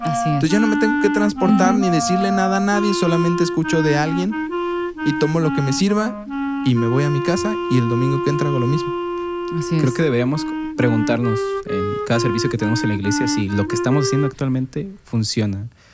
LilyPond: \new Staff \with { instrumentName = "clarinet" } { \time 4/4 \tempo 4 = 134 ais4 d'2 c'4 | ais2 f'2 | dis'4 cis'8 dis'8 f'4 dis'4 | cis'4 gis4 cis'4 f'4~ |
f'1~ | f'2. dis'4 | d'4 g'4 gis'4 f'4 | dis'4 d'4 dis'8 f'8 g'4 | }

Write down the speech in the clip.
Así es. Entonces ya no me tengo que transportar ni decirle nada a nadie, solamente escucho de alguien y tomo lo que me sirva y me voy a mi casa y el domingo que entra hago lo mismo. Así es. Creo que deberíamos preguntarnos en cada servicio que tenemos en la iglesia si lo que estamos haciendo actualmente funciona,